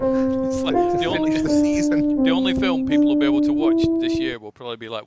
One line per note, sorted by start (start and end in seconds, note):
0.00 0.72 C4
0.73 1.09 F4
1.09 1.46 D#4
1.47 2.17 D4
2.17 2.88 C4
2.88 3.59 D4
3.59 4.31 E4